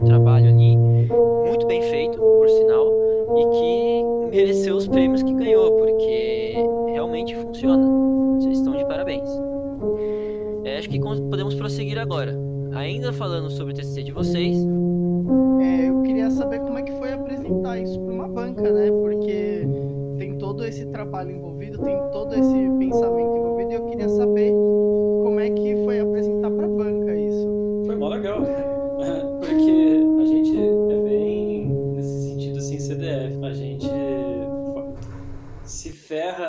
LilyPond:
\new Staff \with { instrumentName = "tuba" } { \time 4/4 \tempo 4 = 55 ais,4 ais4 a4 ais4 | g8 c'8 a4 ais4 c'4 | cis'4 gis4 cis2~ | cis4 f4 c'4 cis'4 |
fis4 gis4 cis2 | cis'8 c'8 ais4 gis2~ | gis2 cis'4 dis'4 | gis4 cis2 cis'4 | }